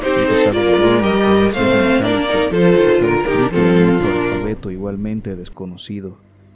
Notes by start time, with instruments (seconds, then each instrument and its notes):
0.00 cello C4, viola D#4, violin G4 C5
0.27 violin A4
0.52 cello A#3, viola F4, violin A#4 D5
0.77 cello G#3
1.00 cello G3, viola G4, violin D#5
1.52 cello A3, viola C4, violin C5 F5
2.01 cello A#3, viola D4, violin A#4 D5
2.28 viola D#4
2.50 cello F3, viola F4, violin A4 C5
2.76 cello D#3
2.99 cello D3, violin A#4
3.26 cello D#3, viola D#4, violin G4
3.39 viola D4
3.50 cello F3, viola C4, violin F4 A4
3.99 cello A#2, viola D4, violin A#4